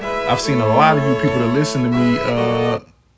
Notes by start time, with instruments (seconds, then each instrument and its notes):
0.00 double bass G#3, trombone E4, violin B4 E5
0.42 double bass A3, violin A4 C#5
1.91 double bass G#3, violin B4 E5
2.35 double bass F#3, trombone F#4, violin A4 D#5